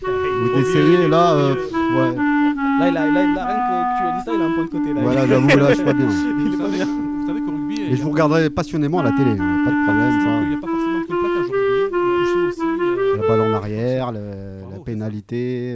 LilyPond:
\new Staff \with { instrumentName = "clarinet" } { \time 4/4 \tempo 4 = 141 fis'1 | e'4 d'4 cis'4 d'4 | b2 e'4 d'4~ | d'1~ |
d'1~ | d'4 cis'4 d'2~ | d'4 e'4 f'4 g'4 | f'4. e'8 f'8 g'8 a'4 | }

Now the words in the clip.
Ou d'essayer, là, euh, pff, ouais. Là, il a, là, là, rien que, tu as dit ça, il a un point de côté. Là. Voilà, j'avoue, là, je suis pas bien. Mais Il vous, est pas savez, bien. vous savez qu'au rugby, Et je vous regarderai passionnément à la télé, il n'y a y pas a de problème, ça. Il n'y a pas forcément que le plaquage au rugby. hein. Le Ouais. toucher aussi. euh, La balle en arrière, le- Bravo, la pénalité.